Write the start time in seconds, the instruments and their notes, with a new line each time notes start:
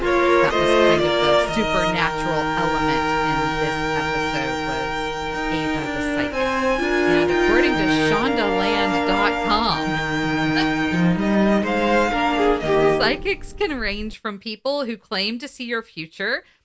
0.00 cello A#3, violin F4 C#5, viola A#4
0.50 cello A3, viola F4, violin C5 D#5
0.98 cello A#3, violin A#4 D5
1.47 cello D#3, viola D#4, violin D#5
1.96 violin G5
5.34 cello D#4
5.84 cello D4
6.31 cello C4, violin C5 G#5
6.79 cello D4, viola F4, violin A#4
7.28 cello D#4, violin G5
7.74 cello D#3, viola D#4
8.24 cello A#3, viola D4, violin F5
9.69 cello D#3, viola D#4, violin G5
10.91 cello F3
11.16 cello G3, violin D#5
11.62 cello G#3, violin C5 F5
12.11 cello A#3, viola D4, violin A#4
12.37 violin G#4
12.59 cello D#3, viola A#3, violin G4 D#5